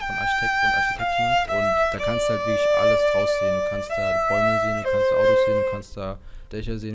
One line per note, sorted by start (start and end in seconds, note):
0.00 0.97 G5
0.99 1.47 F5
1.48 1.96 E5
1.98 3.89 D5
3.89 4.84 E5
4.84 5.81 C5